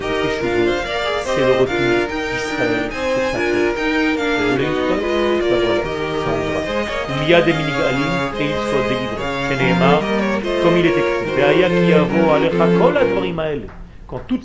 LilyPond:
<<
  \new Staff \with { instrumentName = "violin" } { \time 4/4 \tempo 4 = 144 dis''4 f''2 dis''4 | f''4 g''2 gis''4~ | gis''4 g''4 f''4 dis''4~ | dis''4 d''4 dis''2~ |
dis''2 f''2 | dis''2 f''2 | dis''8 cis''8 dis''4 cis''4 c''4~ | c''4 ais'4 a'4 ais'4 | }
  \new Staff \with { instrumentName = "violin" } { \time 4/4 ais'4. c''8 d''4 c''4 | ais'2. c''4 | ais'2~ ais'8 gis'8 fis'4 | b'4 ais'2. |
c''8 cis''8 dis''4. cis''16 c''16 cis''4 | c''2 cis''4 ais'8 a'8 | ais'4 c''4 ais'2 | a'4 ais'8 fis'8 f'2 | }
  \new Staff \with { instrumentName = "viola" } { \time 4/4 g'4 f'4 ais'8 gis'8 g'4 | f'4 dis'2. | f'4 dis'4 d'4 dis'4 | f'2 g'2 |
gis'1~ | gis'2. cis'8 c'8 | ais4 f'2 fis'4 | f'8 dis'8 cis'4 c'8 cis'16 dis'16 cis'4 | }
  \new Staff \with { instrumentName = "cello" } { \time 4/4 dis'4 d'4 ais4 c'4 | d'4 dis'4 d'4 c'4 | d'4 dis'4 ais4 b4 | gis4 ais4 dis2 |
gis8 ais8 c'8 gis8 cis'4 cis4 | gis2 cis4 f4 | g4 a4 ais4 dis4 | f4 fis8 dis8 f4 ais,4 | }
>>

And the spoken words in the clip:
des Teshuvot, c'est le retour d'Israël sur sa terre. Vous voulez une preuve? La voilà, c'est en gras. Alim, et il soit délivré. Chez Nehemar, comme il est écrit, Ve'aya ki alecha kol advarim quand toutes